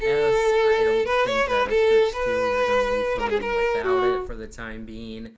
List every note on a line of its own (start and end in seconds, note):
0.00 1.05 A4
1.05 1.26 B4
1.26 1.47 C#5
1.47 1.68 B4
1.69 2.12 A4
2.12 3.18 B4
3.18 3.29 A#4
3.29 3.40 G#4
3.41 3.83 A#4
3.83 4.26 F#4